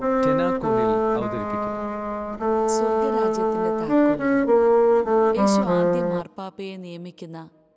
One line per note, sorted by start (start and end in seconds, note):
0.00 0.59 C4
0.62 1.19 A3
1.19 2.38 G#3
2.39 3.86 A3
3.86 4.16 D4
4.17 4.46 C#4
4.46 5.04 A#3
5.04 5.34 A3
5.35 5.65 G3
5.65 6.22 F3